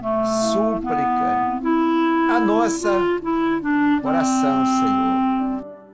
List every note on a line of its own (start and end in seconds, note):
0.00 0.80 A3
0.82 1.61 B3
1.61 2.80 E4
2.80 3.20 F4
3.21 3.60 E4
3.60 4.00 D4
4.01 5.61 C4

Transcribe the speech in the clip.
súplica, a nossa oração, Senhor,